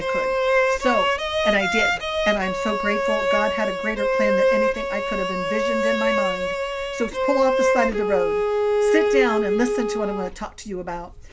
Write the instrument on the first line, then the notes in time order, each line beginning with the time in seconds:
violin
0.00 C5
0.79 C#5
1.18 D#5
1.59 F5
2.00 D#5
2.40 C#5
3.96 C5
4.74 C#5
7.12 C5
7.92 G#4